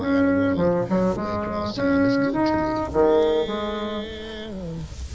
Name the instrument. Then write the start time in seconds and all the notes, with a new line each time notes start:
bassoon
0.00 C#4
0.56 F3
0.89 F#3
1.15 G#3
1.76 C#4
2.32 D#4
2.92 D#3
3.46 G#3